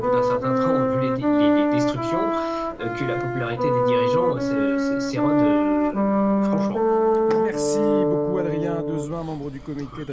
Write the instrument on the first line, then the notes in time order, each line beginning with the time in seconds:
bassoon
0.00 B3
0.40 C4
1.19 D4
1.94 E4
2.78 F4
3.56 B3
4.33 C#4
5.15 D4
5.93 G3
6.72 A3
7.49 D3